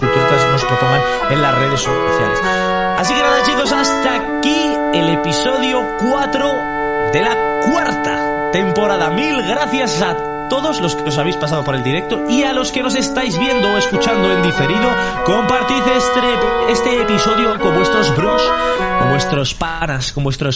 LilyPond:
<<
  \new Staff \with { instrumentName = "oboe" } { \time 4/4 \tempo 4 = 99 e''4 dis''4 e''4 cis''4~ | cis''4 d''4 e''4 fis''4~ | fis''1~ | fis''1~ |
fis''1~ | fis''2 g''4 fis''4~ | fis''4 dis''2. | e''4 fis''4 dis''4 cis''4 | }
  \new Staff \with { instrumentName = "oboe" } { \time 4/4 b'1 | ais'4 b'4 a'2~ | a'1~ | a'1~ |
a'1~ | a'2 b'4 cis''4 | ais'4 b'2.~ | b'4 cis''4 b'2 | }
  \new Staff \with { instrumentName = "trombone" } { \time 4/4 gis'4 fis'4 e'4 gis'4 | fis'2 e'4 d'4~ | d'1~ | d'1~ |
d'1~ | d'2. cis'4 | fis'1 | gis'4 cis'4 dis'8 e'8 fis'4 | }
  \new Staff \with { instrumentName = "bassoon" } { \time 4/4 e4 b4 gis4 e4 | fis4 b4 cis'4 d'4~ | d'2 d2~ | d1~ |
d1 | d'4 cis'4 b4 ais4 | fis4 b2 ais4 | gis4 ais4 b4 fis4 | }
>>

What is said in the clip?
culturetas nos propongan en las redes sociales. Así que nada, chicos, hasta aquí el episodio 4 de la cuarta temporada. Mil gracias a todos los que os habéis pasado por el directo y a los que nos estáis viendo o escuchando en diferido, compartid este, este episodio con vuestros bros, con vuestros panas, con vuestros